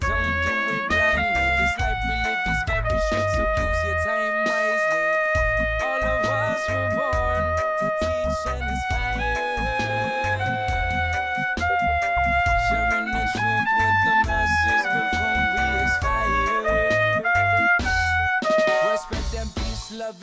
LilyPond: \new Staff \with { instrumentName = "trumpet" } { \time 4/4 \tempo 4 = 101 cis''4. dis''8 f''4 fis''4~ | fis''8 e''16 dis''2.~ dis''16~ | dis''1~ | dis''2~ dis''8 fis''4 gis''8~ |
gis''4. fis''2 f''8~ | f''2 fis''8 gis''8 a''4 | gis''4 fis''2 cis''4 | dis''4 f''4 fis''4 dis''4 | }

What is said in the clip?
don't do it blindly. This life we live is very short, so use your time wisely. All of us were born to teach and inspire. Sharing the truth with the masses before we expire. We'll love,